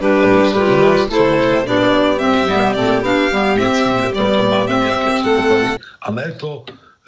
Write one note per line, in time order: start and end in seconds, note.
0.00 1.09 G3
0.00 0.55 D4
0.00 0.52 G4
0.00 0.53 B4
0.52 1.09 F4
0.52 1.08 G4
0.52 1.07 B4
1.09 1.64 A3
1.09 1.64 E4
1.09 1.65 A4
1.09 1.66 C5
1.64 2.21 B3
1.64 2.17 D4
1.64 5.23 G4
1.64 2.18 D5
2.17 2.44 C4
2.17 2.48 C4
2.17 2.73 E5
2.47 2.75 G3
2.47 2.75 B3
2.73 3.01 A3
2.73 3.02 C4
2.73 3.00 D5
3.01 3.28 B3
3.01 3.31 D4
3.01 3.57 F5
3.31 3.57 G3
3.31 3.58 B3
3.57 4.12 C4
3.57 4.11 C4
3.57 4.12 E5
4.11 4.66 G3
4.11 4.67 B3
4.11 4.67 D5
4.67 5.22 C4
4.67 5.77 C4
4.67 5.22 E5
5.23 5.77 A3
5.23 5.77 A4
5.23 5.77 F#5